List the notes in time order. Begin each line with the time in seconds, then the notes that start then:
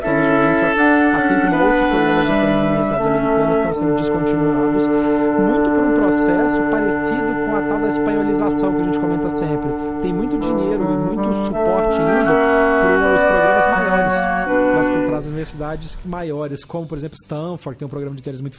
0.00 C#4 E4 A4 E5
0.75 D4 F#5
1.15 C#4
1.51 B3 B4
1.88 A3
2.24 G3 E5
2.97 A3 C#4 A4
3.71 D3 D4 F#5
10.38 E3
10.78 F#3
11.15 G3
11.51 A3 E5
11.87 C#4
12.05 G4
12.25 A#3 F#4
12.99 B3 D5
13.38 B3
13.74 F#3 C#5
14.12 A#3
14.46 B2 D4 B4